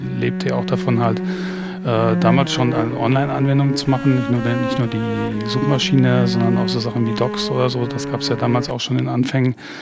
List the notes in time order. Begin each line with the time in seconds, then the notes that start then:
0.01 F#3
1.96 F3
2.43 D#3
2.89 C#3
3.87 C#4
4.35 C4
4.83 A#3
5.32 G#3
5.82 F#3
6.77 G#3
7.72 C#3